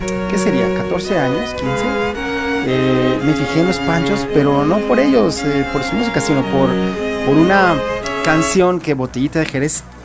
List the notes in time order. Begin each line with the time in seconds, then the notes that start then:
0.00 F#3 F#4 A#4 C#5
1.04 B3 B4 D#5
1.61 G#3 G#4 F5
2.14 A#3 C#4 A#4 F#5
2.67 C4 D#4 G#4 D#5
3.19 C#4 F5
3.64 C4
3.74 C#3 C#4
4.28 G#3 C4 D#5
5.36 C#4 F5
5.64 C4
5.86 A#3 A#4
6.16 G#3
6.42 F#3 D#5
6.93 G#3 C4 G#4
7.49 G#4 C5
8.02 C#4 C#5 E5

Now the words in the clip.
¿qué sería? ¿14 años? ¿15? Eh, me fijé en Los Panchos, pero no por ellos, eh, por su música, sino por, por una canción que Botellita de Jerez